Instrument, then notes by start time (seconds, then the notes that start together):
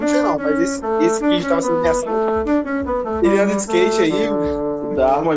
bassoon
0.00 D4
0.37 C#4
0.82 A3
1.20 D4
1.41 C#4
1.61 B3
2.05 A3
2.45 D4
2.64 C#4
2.85 B3
3.04 A3
3.22 G3
3.67 A3
4.07 D3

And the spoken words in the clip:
não sei não, mas esse, esse que tava sendo ameaçando, ele anda de skate aí, O da arma